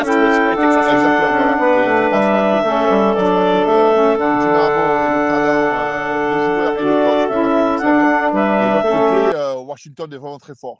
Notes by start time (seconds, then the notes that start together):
0.00 C#4 E4 A4 G5
0.55 D4 F#5
1.31 C#4
1.58 B3 B4
1.84 A3
2.11 G3 E5
2.62 A3 C#4 A4
2.89 G3
3.14 F#3 D4 D5
3.65 A3 E5
3.93 C#4
4.16 D3 D4 F#5
6.75 D4 F#4 D5
7.27 C#4 E4 E5
7.78 D4 F#5
8.32 G3 B4 E5
8.81 A3 C#4 A4
9.11 G4